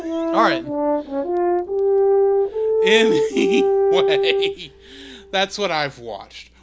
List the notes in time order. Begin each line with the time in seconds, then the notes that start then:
0.00 E4
0.63 D4
1.05 C#4
1.23 F4
1.67 G4
2.52 A4
3.31 G4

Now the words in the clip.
All right, Anyway, that's what I've watched.